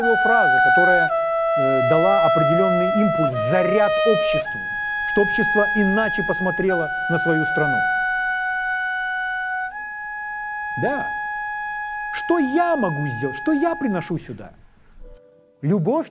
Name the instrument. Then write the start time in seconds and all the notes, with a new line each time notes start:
clarinet
0.00 F#5
1.09 E5
3.32 D#5
4.43 G#5
6.67 F#5
9.70 G#5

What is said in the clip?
его фраза, которая э, дала определенный импульс, заряд обществу, что общество иначе посмотрело на свою страну. Да. Что я могу сделать? Что я приношу сюда? Любовь